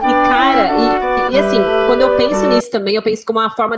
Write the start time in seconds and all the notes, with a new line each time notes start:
0.00 B3 D4 D5 G5
0.34 C#4 E4 E5
0.64 D4 F#4 A4 F#5
1.00 B3 D5
1.31 G3 G4 B4 E5
1.64 A3
1.97 B3 D5
2.30 G3 F#4 A4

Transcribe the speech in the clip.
E, cara, e, e assim, quando eu penso nisso também, eu penso como uma forma